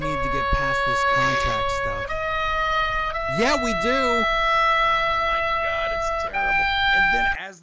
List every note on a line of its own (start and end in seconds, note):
0.00 2.08 C#5
2.08 3.13 D#5
3.13 6.29 E5
6.33 7.35 G5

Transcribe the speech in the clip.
need to get past this contract stuff. Yeah, we do. Oh my god, it's terrible. And then as